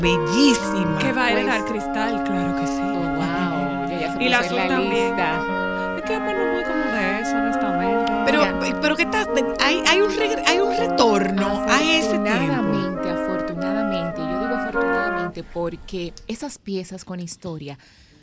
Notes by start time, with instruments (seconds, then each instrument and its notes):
0.00 bassoon A#3, clarinet F4, oboe A#4, flute C#5
0.57 bassoon G3, clarinet D#4
1.16 bassoon G#3, oboe G#4, flute C5
1.75 bassoon C#3, clarinet C#4, flute F5
4.25 bassoon C#4
4.56 bassoon C4
4.83 bassoon A#3, oboe A#4
5.16 bassoon G#3
5.44 bassoon F#3, flute D#5
6.01 bassoon G#3, clarinet C4, oboe G#4
6.32 bassoon A#3, clarinet C#4
6.62 bassoon C4, clarinet D#4
6.90 bassoon G#3, clarinet C4
7.19 bassoon C#4, clarinet C#4, flute F5
7.50 bassoon C4
7.80 bassoon A#3, oboe A#4
8.10 bassoon G#3
8.37 bassoon F#3, flute D#5
8.96 bassoon G#3, clarinet C4, oboe G#4
9.26 bassoon A#3, clarinet C#4
9.56 bassoon C4, clarinet D#4
9.85 bassoon G#3
10.15 bassoon C#3, flute F5
10.44 bassoon D#3, clarinet C#4
10.61 clarinet C4
10.74 bassoon F3, clarinet C#4
11.04 bassoon C#3
11.34 bassoon G#3, clarinet C4, flute D#5
12.33 bassoon C#4, clarinet E4, flute C#5
12.92 bassoon C4, clarinet D#4, flute D#5
13.54 bassoon C#4, clarinet C#4, flute E5
14.11 bassoon G#3, clarinet C4, flute D#5
14.42 oboe F#4
14.70 bassoon A#3, clarinet C#4, oboe F4, flute C#5
15.00 bassoon G#3, clarinet F4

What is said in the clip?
bellísima. Que va a Pues- heredar cristal, claro que sí. Oh, wow. Ya, ya se Y la en la azul también. lista. Es que Ámbar no es muy como de eso, honestamente. Pero, Mira. pero ¿qué tal? Hay, hay, un regre- hay un retorno a ese tiempo. Afortunadamente, afortunadamente, yo digo afortunadamente porque esas piezas con historia